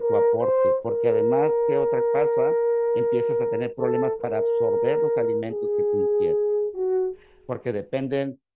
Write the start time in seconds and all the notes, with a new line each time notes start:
0.00 A#4
0.39 C5
0.85 A#4
3.77 A4
4.20 A#4
5.49 G#4
6.74 F#4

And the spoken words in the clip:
tu aporte. Porque además, ¿qué otra cosa? Empiezas a tener problemas para absorber los alimentos que tú ingieres. Porque dependen,